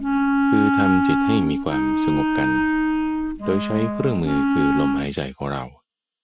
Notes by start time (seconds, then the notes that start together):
0.00 C#4
1.66 D#4
3.36 G#3
4.23 C#4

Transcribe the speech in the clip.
คือทำจิตให้มีความสงบกันโดยใช้เครื่องมือคือลมหายใจของเรา